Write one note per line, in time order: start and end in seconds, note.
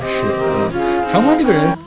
0.00 0.70 C4
0.00 0.70 G4
0.00 0.35 C5
0.00 0.70 D#5
0.36 0.71 A#4
0.70 1.03 C#4
0.70 1.05 F4
0.70 1.42 G#4
0.70 1.42 F5
1.03 1.38 C4
1.03 1.40 D#4
1.40 1.74 A#3
1.40 1.74 C#4
1.40 1.74 C#5
1.40 1.74 G5